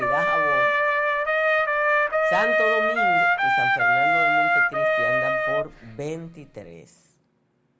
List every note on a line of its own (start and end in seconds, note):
0.00 1.25 D5
1.25 1.66 D#5
1.66 2.08 D5
2.11 2.95 D#5
2.95 3.37 F5
3.38 3.79 G5
3.79 4.72 F5
4.72 5.67 D#5